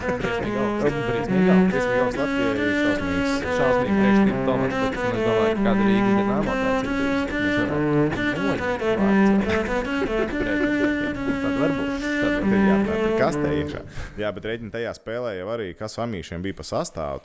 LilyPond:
\new Staff \with { instrumentName = "cello" } { \time 4/4 \tempo 4 = 140 b8 ais8 gis4 ais4 fis4 | b4 cis'4 d'4 cis'4 | b4 g4 c4 c'8 b8 | a4 g2 c'4 |
cis'4 d'4 d4 d'8 cis'8 | b8 a8 g4 a8 b8 cis'8 a8 | d'2 cis'2 | d'4 g4 a4 d4 | }